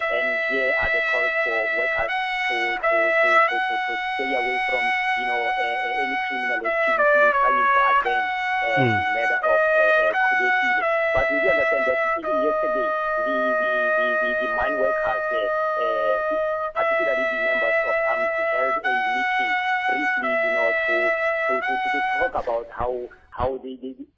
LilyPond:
\new Staff \with { instrumentName = "trumpet" } { \time 4/4 \tempo 4 = 86 e''2. fis''4 | e''4 fis''2.~ | fis''4. e''8 d''8 cis''4 fis''8~ | fis''4. dis''4 fis''4 e''8~ |
e''4. dis''2~ dis''8~ | dis''1 | e''2. fis''4~ | fis''4 e''2 fis''4 | }